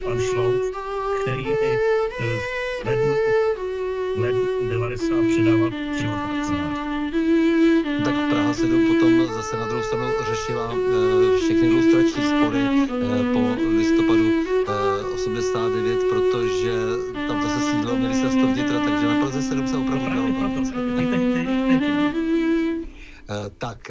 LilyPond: \new Staff \with { instrumentName = "viola" } { \time 4/4 \tempo 4 = 84 fis'4 g'4 a'4 b'4 | a'4 fis'2 e'4 | d'2 e'4 d'4 | e'4 a'2 fis'4 |
e'4 d'8 cis'8 b4 e'4~ | e'16 fis'16 g'8 fis'2. | d'4 c'4 d'4 c'4~ | c'4 b4 c'8 d'8 e'4 | }